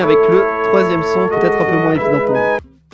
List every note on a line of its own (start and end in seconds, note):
0.00 1.30 A3
0.00 1.29 E4
0.00 1.94 A4
0.00 1.30 C#5
1.29 1.62 G#3
1.29 1.95 F#4
1.29 1.95 D#5
1.65 1.98 F#3
1.94 2.59 G#3
1.94 2.27 E4
1.94 2.59 B4
1.94 2.28 E5
2.27 2.59 D#4
2.33 2.59 G#5